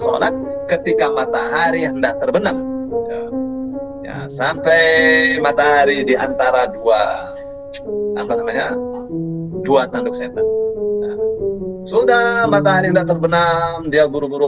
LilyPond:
\new Staff \with { instrumentName = "tuba" } { \time 4/4 \tempo 4 = 145 ais8 c'8 cis'4 a4 ais4 | c'4 cis'4 c'4 ais4 | c'4 cis'4 cis4 cis'4 | c'4 ais8 a8 gis4 cis'4~ |
cis'2. gis4 | ais4 b4 e4 fis4 | b4 a4 gis4 a8 g8 | fis4 g4 d4 e4 | }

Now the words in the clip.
salat ketika matahari hendak terbenam. Ya. Ya, sampai matahari di antara dua apa namanya dua tanduk setan. Nah, sudah matahari tidak terbenam, dia buru-buru